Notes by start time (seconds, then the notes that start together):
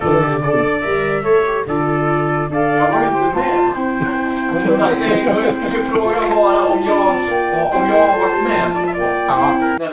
0.00 D3 F4 A4 D5
0.20 G4
0.42 D4 A4 D5
0.80 G3 A#4 E5
1.23 A3 A4 C#5
1.45 G4
1.66 D3 F4 A4 D5
2.49 D4 A4 D5 F5
2.89 E4 G4 G5
3.13 C5
3.32 F4 A5
3.74 C4 E4 G5
6.02 F4 A5
6.66 E4
6.84 D4 D5
7.07 C4
7.28 A#3 G5
7.71 C4 E4 C5
7.90 A#3
8.11 A3 F4 A5
8.31 G3
8.55 F3
8.74 D5
8.86 E5
8.93 A#3 D5 G5
9.35 C4 E4 C5
9.60 A#4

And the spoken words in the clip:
från den sessionen? Jag var ju inte med då. Jag Så att det, då skulle ju frågan vara om jag, Ja. om jag har varit med då. ja, När